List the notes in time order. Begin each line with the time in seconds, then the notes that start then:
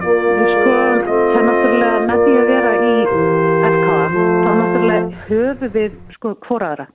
0.00 A#3 F4 D5
0.53 G#3
1.06 A3 C4 D#5
2.06 A#3 D5
3.05 G4 C5
3.11 E3
4.09 F3 A3 F4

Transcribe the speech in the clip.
Þú sko, það er náttúrulega með því að vera í FKA þá náttúrulega höfum við sko hvoraðra.